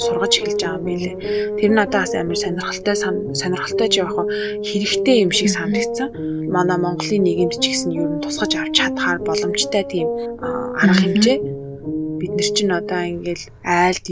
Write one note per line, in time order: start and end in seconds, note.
0.00 0.40 A#3
0.40 0.60 G#3
0.60 0.81 F#3
0.83 1.00 F3
1.00 1.20 F#3
1.22 1.63 G#3
1.67 1.85 C#4
1.85 2.04 C4
2.04 2.25 A#3
2.26 2.44 G#3
2.44 2.84 F#3
2.84 3.24 G#3
3.26 3.67 C#3
3.69 4.06 G3
4.06 4.88 G#3
4.91 5.31 G3
5.32 5.71 G#3
5.71 6.12 A#3
6.14 7.14 D#3
7.14 7.35 G#3
7.37 7.57 A#3
7.57 7.95 C4
7.95 8.36 D4
8.37 8.77 D#4
8.77 9.18 C4
9.19 9.60 G#3
9.60 9.97 C#4
9.97 10.38 A#3
10.41 10.81 B3
10.81 11.01 F3
11.01 11.22 G3
11.24 11.41 G#3
11.41 11.82 C#3
11.83 12.24 D#3
12.26 13.08 G#3